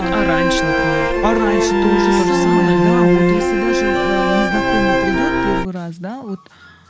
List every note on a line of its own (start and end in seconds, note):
0.00 0.57 C4
0.00 1.09 E4
0.00 1.66 C5
0.00 1.14 G5
0.58 1.14 A#3
1.09 1.70 A3
1.09 4.49 F4
1.09 3.38 A5
1.66 2.24 G3
1.66 2.22 A#4
2.24 3.37 F3
2.24 3.94 C5
3.38 4.50 C4
3.38 5.65 G5
3.94 4.50 D5
4.50 5.63 C3
4.50 5.65 E4
4.50 5.08 C5
5.12 5.65 A#4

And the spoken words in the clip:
вот а раньше, например. А раньше то же, То же самое. самое? Да, вот если даже э, незнакомый придет первый раз, да, вот,